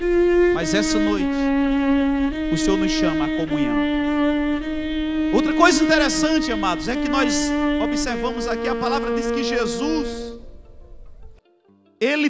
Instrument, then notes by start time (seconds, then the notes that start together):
viola
0.00 F4
0.60 D#4
1.17 C#4
2.31 D#4
3.48 D4
4.60 D#4
6.93 D4
8.07 A#3